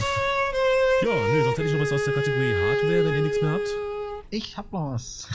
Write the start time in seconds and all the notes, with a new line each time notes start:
0.00 C#5
0.52 C5
1.04 A#4
1.57 G#4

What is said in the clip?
Ja, nö, sonst hätte ich noch was aus der Kategorie Hardware, wenn ihr nichts mehr habt. Ich hab noch was.